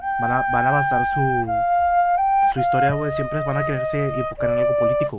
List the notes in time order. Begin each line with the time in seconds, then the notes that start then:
0.00 G5
1.46 F5
2.17 G5
2.56 F5
2.89 D#5
4.37 D5